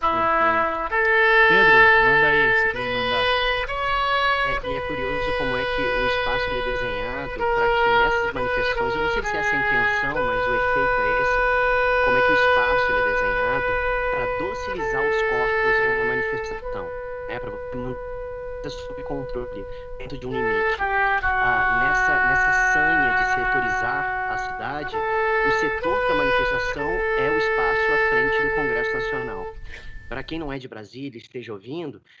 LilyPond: \new Staff \with { instrumentName = "oboe" } { \time 4/4 \tempo 4 = 65 e'4 a'2 b'4 | cis''4 b'2. | ais'4 b'8 ais'8 gis'4 b'4~ | b'1 |
a'2 b'2~ | b'2 a'8 g'8 fis'4~ | fis'2. a'4 | b'4 a'2. | }